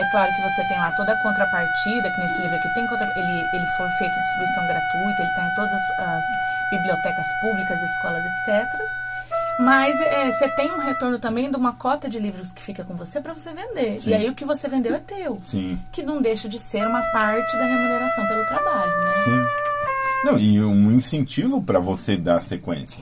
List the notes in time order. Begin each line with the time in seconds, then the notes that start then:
0.00 G5
0.89 F#5
9.30 E5
11.05 F#5
16.78 E5
18.55 D5
19.86 C5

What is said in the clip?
É claro que você tem lá toda a contrapartida, que nesse livro aqui tem contra... ele, ele foi feito distribuição gratuita, ele está em todas as, as bibliotecas públicas, escolas, etc. Mas é, você tem um retorno também de uma cota de livros que fica com você para você vender. Sim. E aí o que você vendeu é teu. Sim. Que não deixa de ser uma parte da remuneração pelo trabalho, né? Sim. Não, e um incentivo para você dar sequência.